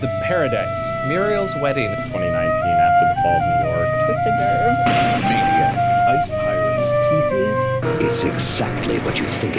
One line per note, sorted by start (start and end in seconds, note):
0.00 2.09 E5
2.09 2.61 D#5
2.61 3.14 F5
3.15 3.39 G5
3.39 3.63 F5
3.63 4.15 D#5
4.15 5.20 F5
5.21 5.73 G5
5.74 6.26 F5
6.29 6.77 D#5
6.77 7.29 D5
7.29 7.81 C5
7.83 8.35 A#4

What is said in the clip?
the Paradise. Muriel's Wedding. 2019 after the fall of New York. Twisted Nerve. Maniac. Ice Pirates. Pieces, It's exactly what you think